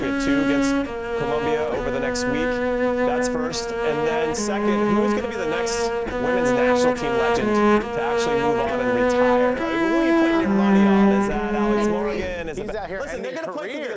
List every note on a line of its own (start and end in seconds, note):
0.00 0.85 C#4
0.85 1.72 A#3
1.77 3.50 B3
3.50 4.36 A#3
4.36 5.19 G#3
5.19 6.06 A#3
6.10 6.96 B3
6.96 7.39 A#3
7.40 7.81 G#3
7.81 8.68 A#3
8.69 9.56 B3
9.58 10.43 E4
10.43 11.30 G3
11.32 12.19 G#3